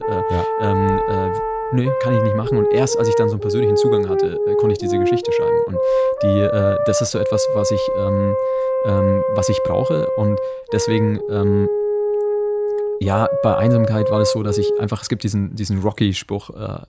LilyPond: \new Staff \with { instrumentName = "horn" } { \time 4/4 \tempo 4 = 129 a'1 | c''4~ c''16 gis'4 ais'4 gis'8.~ | gis'8. g'8 gis'4 f'4 ais'8.~ | ais'16 c''4 d''2 c''8.~ |
c''1~ | c''2. ais'4 | gis'1 | cis''2 c''4 gis'4 | }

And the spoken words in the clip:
Äh, Ja. ähm, äh, nö, kann ich nicht machen. Und erst als ich dann so einen persönlichen Zugang hatte, äh, konnte ich diese Geschichte schreiben. Und die, äh, das ist so etwas, was ich, ähm, ähm, was ich brauche. Und deswegen, ähm, ja, bei Einsamkeit war das so, dass ich einfach, es gibt diesen, diesen Rocky-Spruch, äh,